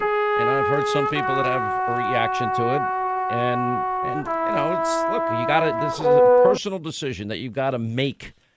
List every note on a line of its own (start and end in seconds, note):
0.00 1.13 G#4
1.14 4.25 F#4
4.25 5.97 E4
6.02 6.57 B3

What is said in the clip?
and I've heard some people that have a reaction to it. And and you know, it's look, you got to. This is a personal decision that you've got to make